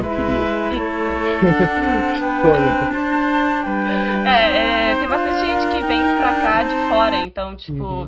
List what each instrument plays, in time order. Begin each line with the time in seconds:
0.00 cello G#3, clarinet E4, oboe B4, flute E5
0.75 cello A3, oboe A4, flute C#5
1.45 clarinet D4, cello D4, flute F#5
1.84 cello C4
2.18 cello B3, oboe B4, flute G5
2.55 cello C4
2.90 cello D4, oboe C5, flute A5
3.62 cello G3, oboe B4, flute G5
4.36 cello C4, clarinet D#4, oboe C5
5.07 cello D4, clarinet F4, flute F5
5.47 oboe A#4
5.80 cello D#4, clarinet D#4, flute G5
6.17 cello D4
6.52 cello C4, oboe C5, flute A5